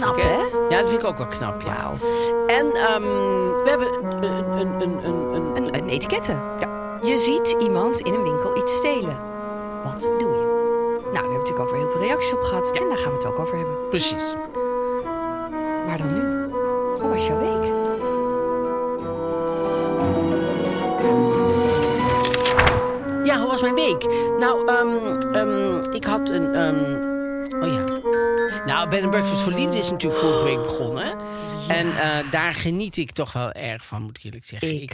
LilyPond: \new Staff \with { instrumentName = "bassoon" } { \time 4/4 \tempo 4 = 60 b8 ais8 gis4 ais4 b4 | fis4 b,4 gis4 ais4 | b4 gis4 ais4 b4~ | b2 dis'8 b8 e'8 dis'8 |
cis'8 b8 a4 b4 e4~ | e4 ais4 b4 cis'8 b8 | ais4 c'4 cis'4. c'8 | ais8 gis8 g8 f8 dis4 gis4 | }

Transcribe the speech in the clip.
knap, hè? hè? Ja, dat vind ik ook wel knap. Ja. Wauw. En ehm, we hebben een, een, een, een, een, Een, een etiketten. Ja. Je ziet iemand in een winkel iets stelen. Wat doe je? Nou, daar hebben we natuurlijk ook weer heel veel reacties op gehad. En daar gaan we het ook over hebben. Precies. Maar dan nu. Hoe was jouw week? Ja, hoe was mijn week? Nou, ehm, ehm, ik had een. ehm, oh ja. Nou, Bed and Breakfast voor Liefde is natuurlijk vorige week begonnen. En eh, daar geniet ik toch wel erg van, moet ik eerlijk zeggen.